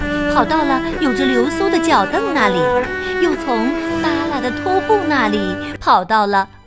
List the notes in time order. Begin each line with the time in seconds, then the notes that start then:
0.00 D4
0.44 E4
0.96 F#4
1.44 E4
1.94 D4
2.13 C#4
2.36 B3
2.85 F#4
3.34 E4
4.30 D4